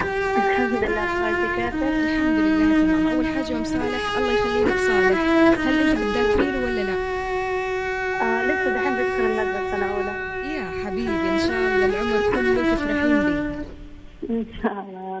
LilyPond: \new Staff \with { instrumentName = "cello" } { \time 4/4 \tempo 4 = 141 g'2 f'2 | dis'1~ | dis'4 gis'2 fis'4 | e'4 dis'4 gis'4 fis'4~ |
fis'1~ | fis'1~ | fis'2 e'4 fis'4 | gis'4 fis'8 e'8 d'2 | }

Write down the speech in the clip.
الحمد لله بخير. كيفك؟ الحمد لله تمام. أول حاجة أم صالح الله يخلي لك صالح. هل أنت بتذاكري له ولا لا؟ آه لسه دحين بدخل المدرسة سنة أولى. يا حبيبي إن شاء الله العمر كله تفرحين به إن شاء الله.